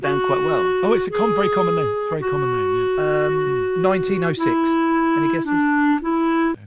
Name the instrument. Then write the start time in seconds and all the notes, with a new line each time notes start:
clarinet
0.01 F#4
1.09 G#4
2.19 F#4
4.36 E4
5.44 D4
6.01 E4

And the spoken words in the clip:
down quite well. Oh, it's a com- very common name. It's a very common name. Yeah. Um, 1906. Any guesses? Yeah,